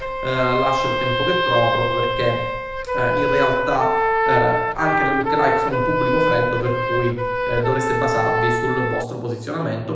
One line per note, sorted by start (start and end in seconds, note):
0.00 2.86 C5
2.87 3.79 B4
3.79 4.74 A4
4.77 5.24 G4
5.24 5.71 A4
5.71 6.63 B4
6.63 7.11 C5
7.16 7.63 B4
7.63 9.04 A4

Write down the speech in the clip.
eh, lascia il tempo che trova proprio perché eh, in realtà eh, anche le lookalike sono un pubblico freddo per cui eh, dovreste basarvi sul vostro posizionamento